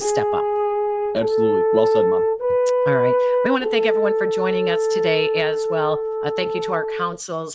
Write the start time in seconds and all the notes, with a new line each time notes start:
0.00 G#4
1.20 A4
2.40 B4
3.61 A4